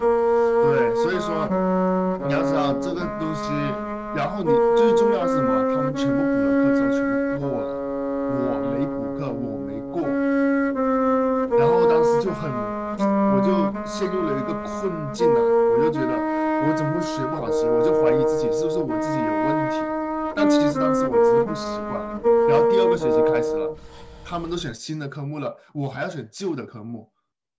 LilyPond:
\new Staff \with { instrumentName = "bassoon" } { \time 4/4 \tempo 4 = 81 ais4. gis8 fis4 cis4 | gis2 ais4 c'4 | cis'2 cis2~ | cis4. cis'4 c'4 ais8~ |
ais8 gis4 g4 gis4.~ | gis8 ais4 dis'2 dis8~ | dis4. dis'2 d'8 | c'8 ais8 gis4 ais4 dis4 | }